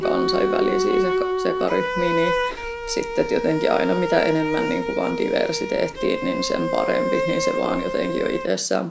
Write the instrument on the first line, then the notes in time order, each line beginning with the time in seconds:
violin
0.00 F#4
1.68 B4
2.55 A#4
5.95 C5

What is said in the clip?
kansainvälisiä seka, sekaryhmiä, niin sitten että jotenkin aina mitä enemmän niin kuin vaan diversiteettiin, niin sen parempi, niin se vaan jotenkin jo itsessään